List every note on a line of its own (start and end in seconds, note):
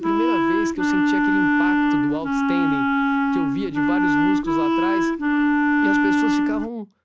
0.00 0.74 E4
0.75 2.21 D4
2.21 3.69 C#4
3.72 4.43 D4
4.43 5.17 E4
5.18 6.66 D4